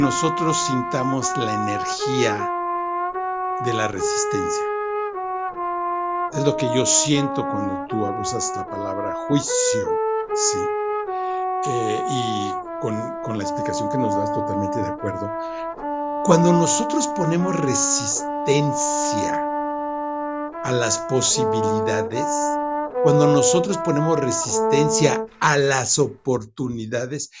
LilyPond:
\new Staff \with { instrumentName = "trombone" } { \time 4/4 \tempo 4 = 76 f'4. fis'4 gis'8 f'4 | fis'4 gis'4. fis'8 f'4 | dis'4 cis'4 fis'4 e'4 | b'8 a'8 gis'4 fis'2 |
e'4 d'2 e'4 | d'2 cis'4 d'4~ | d'2 e'4 a4 | d'4 b4 e'4 a4 | }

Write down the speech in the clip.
nosotros sintamos la energía de la resistencia. Es lo que yo siento cuando tú usas la palabra juicio, ¿sí? Eh, y con, con la explicación que nos das, totalmente de acuerdo. Cuando nosotros ponemos resistencia a las posibilidades, cuando nosotros ponemos resistencia a las oportunidades,